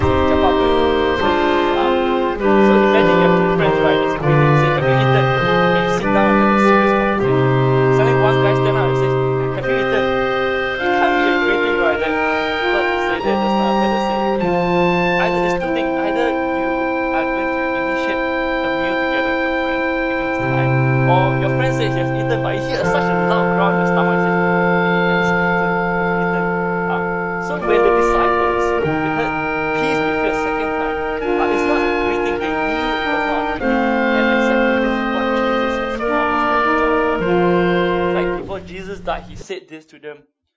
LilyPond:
<<
  \new Staff \with { instrumentName = "oboe" } { \time 4/4 \tempo 4 = 50 c''2 b'4 c''8 d''8 | dis''4 d''4 c''2 | dis''4 f''4 g''4 ais''4 | a''4 g''2.~ |
g''2. f''4~ | f''2. d''4 | g''2 gis''4 g''4 | f''4 dis''4 d''4 c''4 | }
  \new Staff \with { instrumentName = "clarinet" } { \time 4/4 g'4 f'4 g'4. b'8 | c''4 b'4 g'2 | c''4. ais'4. c''4~ | c''1~ |
c''1~ | c''2. ais'4~ | ais'1 | c''2 ais'2 | }
  \new Staff \with { instrumentName = "saxophone" } { \time 4/4 dis'4 d'8 c'8 d'4 dis'8 f'8 | g'8 gis'8 d'8 g'8 dis'2 | g'4 f'4 dis'8 f'8 g'4 | f'4 e'2.~ |
e'2. a'4~ | a'2. f'4 | dis'2 f'4 dis'8 d'8 | c'2 d'8 dis'8 f'4 | }
  \new Staff \with { instrumentName = "double bass" } { \time 4/4 c'8 ais8 gis4 g8 f8 dis8 d8 | c8 f8 g4 c2 | c'4 d'4 dis'4 g4 | f4 c'2.~ |
c'4 c2 f4~ | f2. ais4 | dis4 dis'4 d'4 dis'4 | a2 ais4 f4 | }
>>